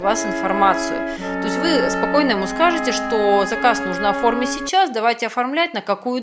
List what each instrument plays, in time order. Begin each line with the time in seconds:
0.00 bassoon C#4, clarinet E4, oboe G#4, flute E5
1.17 bassoon F#3, clarinet C#4, oboe A4, flute D#5
2.34 bassoon G#3, clarinet C4, oboe G#4
3.52 bassoon C#3, clarinet C#4, flute C#5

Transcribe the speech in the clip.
вас информацию. То есть вы спокойно ему скажете, что заказ нужно оформить сейчас, давайте оформлять, на какую